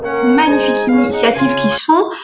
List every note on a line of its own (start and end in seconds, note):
0.00 0.45 A#3
0.00 0.47 C#4
0.00 0.42 A#4
0.00 0.44 F#5
0.42 0.91 G#3
0.42 0.91 D#4
0.42 0.87 C5
0.42 0.88 G#5
0.88 1.11 C#4
0.88 1.36 C#4
0.88 1.34 G#4
0.88 1.10 F5
1.11 1.33 D#4
1.11 1.34 F#5
1.34 1.78 C#3
1.34 1.78 F4
1.34 1.78 C#5
1.34 1.78 G#5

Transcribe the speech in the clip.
magnifiques initiatives qui se font,